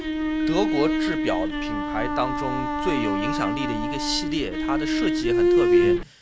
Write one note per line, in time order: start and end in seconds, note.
0.00 1.50 D#4
1.50 4.50 D4
4.51 5.23 D#4
5.23 5.98 F4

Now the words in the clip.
德国制表品牌当中最有影响力的一个系列，它的设计也很特别，嗯